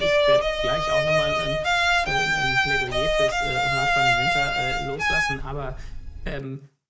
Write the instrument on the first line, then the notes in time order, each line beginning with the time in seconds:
violin
0.00 D5
0.41 D#5
1.64 F5
2.05 G5
2.91 D#5
3.31 F5
4.98 G#5